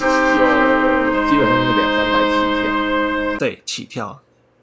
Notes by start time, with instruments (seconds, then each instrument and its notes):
0.00 bassoon C4, clarinet D#4, oboe G4, flute C5
1.12 bassoon G#3, oboe C5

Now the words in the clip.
有基本上都是两三百起跳。对，起跳。